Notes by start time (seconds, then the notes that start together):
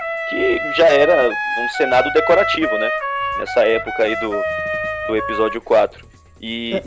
0.00 E5
0.88 D#5
1.30 G#5
1.73 F#5
2.15 E5
2.61 D#5
3.00 C#5
3.46 F#5
3.62 E5
3.86 F#5
4.07 E5
4.31 D#5
5.16 C#5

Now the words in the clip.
que já era um Senado decorativo, né? Nessa época aí do, do episódio 4. E, é.